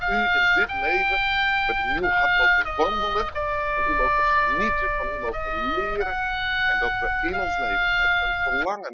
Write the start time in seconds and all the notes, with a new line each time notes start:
0.00 F5
0.68 G5
2.02 F5
2.64 D#5
3.34 D5
5.32 D#5
5.99 F#5
7.32 F5